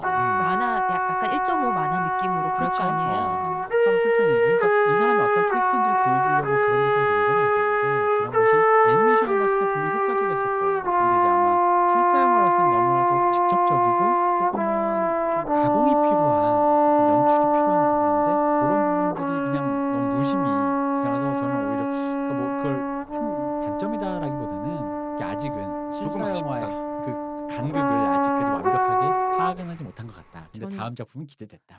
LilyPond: \new Staff \with { instrumentName = "trombone" } { \time 4/4 \tempo 4 = 65 fis'1 | ais'4 gis'4 fis'4 gis'4~ | gis'4 a'4 g'4.~ g'16 f'16~ | f'2.~ f'8. e'16~ |
e'8. d'2.~ d'16~ | d'8. cis'2.~ cis'16~ | cis'4 d'2.~ | d'2 cis'4 fis'4 | }